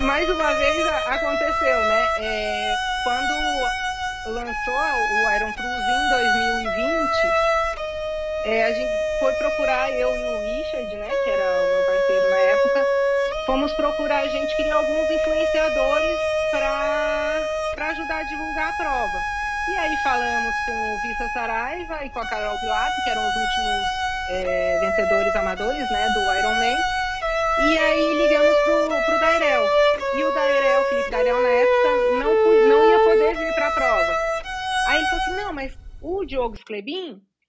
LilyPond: \new Staff \with { instrumentName = "violin" } { \time 4/4 \tempo 4 = 54 dis''4 e''4 fis''2 | gis''4 fis''4 e''4 dis''4~ | dis''2 cis''2 | dis''1 |
gis''1 | fis''2 e''4 fis''4~ | fis''8 e''8 d''4 e''8 d''8 cis''4 | b'4 a'4 e''4 fis''4 | }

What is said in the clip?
mais uma vez aconteceu, né? É, quando lançou o Iron Cruz em 2020, é, a gente foi procurar, eu e o Richard, né, que era o meu parceiro na época, fomos procurar, a gente queria alguns influenciadores para ajudar a divulgar a prova. E aí falamos com o Vissa Saraiva e com a Carol Bilato, que eram os últimos é, vencedores amadores, né, do Ironman, e aí ligamos pro, pro Dairel. E o Dairel, Felipe Dairel, na época, não, não ia poder vir para a prova. Aí ele falou assim: não, mas o Diogo Sclebin,